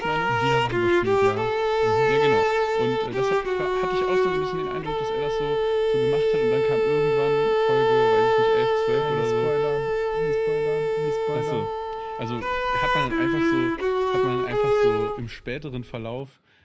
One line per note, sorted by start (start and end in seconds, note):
0.00 0.69 A#4
0.71 1.05 F4
1.05 1.36 G4
1.36 3.08 A4
3.13 3.45 G4
3.45 4.82 F#4
4.85 12.41 A4
12.41 13.09 B4
13.09 13.78 E4
13.80 14.49 F#4
14.50 15.19 G#4